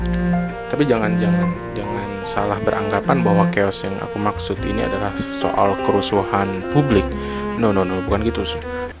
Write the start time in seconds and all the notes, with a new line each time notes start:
0.00 F3
0.51 A#3
1.02 F3
1.53 A#2
2.03 A#3
2.52 A3
3.04 F3
3.54 A#3
4.58 C4
5.06 C#4
5.58 C4
6.11 A#3
6.61 C4
7.10 G#3
7.60 C#4
8.12 A#3
8.62 B3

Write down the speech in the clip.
Tapi jangan jangan jangan salah beranggapan bahwa chaos yang aku maksud ini adalah soal kerusuhan publik. No no no bukan gitu